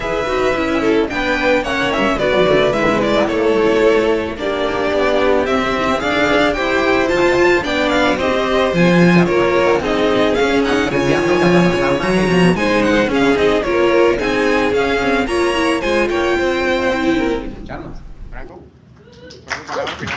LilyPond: <<
  \new Staff \with { instrumentName = "violin" } { \time 4/4 \tempo 4 = 110 e''2 g''4 fis''8 e''8 | d''4 e''8 d''8 cis''2 | d''2 e''4 f''4 | g''4 a''4 g''8 f''8 dis''4 |
gis''4 cis''4 dis''4 f''8 fis''8 | gis''2 ais''4 gis''8 fis''8 | f''8 dis''8 cis''4 gis''4 f''4 | ais''4 gis''8 g''2~ g''8 | }
  \new Staff \with { instrumentName = "violin" } { \time 4/4 b'4. a'8 b'4 cis''4 | b'2 a'2 | g'2. d''4 | c''2 d''4 c''4~ |
c''4 ais'4 gis'2 | cis''2. c''4 | gis'4 ais'4 gis'2 | cis''4 c''8 cis''8 c''4. ais'8 | }
  \new Staff \with { instrumentName = "viola" } { \time 4/4 gis'8 fis'8 e'4 d'4 cis'4 | fis'4 e'2. | d'2 c'4 gis'4 | g'4 f'4 d'4 g'4 |
f'2 dis'4 cis'8 dis'8 | f'2 fis'4 dis'4 | cis'8 dis'8 f'4 dis'4 cis'8 c'8 | f'8 e'8 f'2 e'4 | }
  \new Staff \with { instrumentName = "cello" } { \time 4/4 e'8 dis'8 cis'4 b4 ais4 | b8 a8 gis4 a2 | ais4 b4 c'4 d'4 | e'4 f'4 b4 c'4 |
f4 ais4 c'4 cis'4 | cis8 dis8 f8 cis8 fis8 f8 gis4 | cis'8 c'8 ais4 c'4 cis'4 | ais4 gis8 ais8 c'2 | }
>>